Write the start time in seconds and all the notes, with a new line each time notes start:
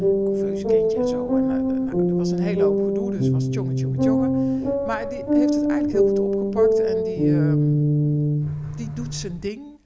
0.00 G3
0.64 A3
0.96 B3
1.28 C4
1.92 F3
2.55 G3
3.18 C3
3.98 C4
4.64 C#4
5.27 D4
5.93 G3
6.54 A3
7.16 D3